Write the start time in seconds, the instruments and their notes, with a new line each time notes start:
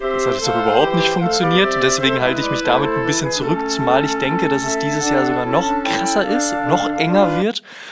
0.00 bassoon C4, clarinet G4, oboe C5, flute E5
0.38 bassoon A3, clarinet A4, flute F5
0.77 bassoon E3, clarinet G4, flute G5
1.20 bassoon A3, clarinet A4, flute F5
1.40 bassoon B3, clarinet G4, oboe D5
1.62 bassoon C4, flute E5
1.99 clarinet A4, oboe C5
2.20 bassoon G#3, clarinet E4, oboe B4
2.41 flute D5
2.62 bassoon A3, flute C5
2.82 oboe A4
3.02 bassoon E3, flute B4
3.23 oboe G#4
3.34 bassoon A3, clarinet D4
3.41 clarinet C#4, oboe A4, flute A4
4.63 flute E5
4.99 bassoon D4, flute F#5
5.05 clarinet D4
5.41 bassoon C#4, clarinet E4, flute A5
5.64 clarinet D4
5.83 clarinet E4, flute G5
6.22 bassoon D4, clarinet D4, flute F5
6.62 bassoon D3
7.04 bassoon D4, clarinet F4
7.21 oboe B4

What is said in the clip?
Das hat jetzt auch überhaupt nicht funktioniert. Deswegen halte ich mich damit ein bisschen zurück, zumal ich denke, dass es dieses Jahr sogar noch krasser ist, noch enger wird.